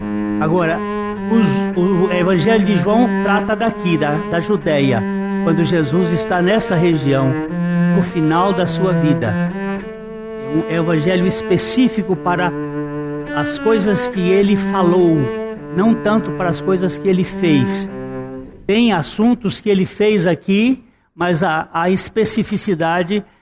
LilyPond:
\new Staff \with { instrumentName = "cello" } { \time 4/4 \tempo 4 = 104 gis,4 gis4 g4 gis4 | g8 f8 g4 gis2 | g2 a4 ais4 | dis4 f4 ais4 e4 |
f8 g8 a2.~ | a4 d2 d'8 cis'8 | b8 a8 g4 a4 d4~ | d2 g4 c4 | }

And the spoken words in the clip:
Agora, os, o Evangelho de João trata daqui, da, da Judéia, quando Jesus está nessa região, no final da sua vida. É um evangelho específico para as coisas que ele falou, não tanto para as coisas que ele fez. Tem assuntos que ele fez aqui, mas a, a especificidade